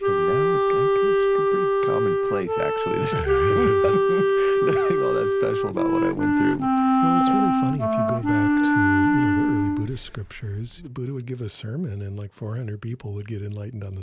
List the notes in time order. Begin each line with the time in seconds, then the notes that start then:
0.00 G4
2.44 A4
3.25 G4
5.73 E4
6.15 D4
6.57 C4
7.77 A3
8.22 D4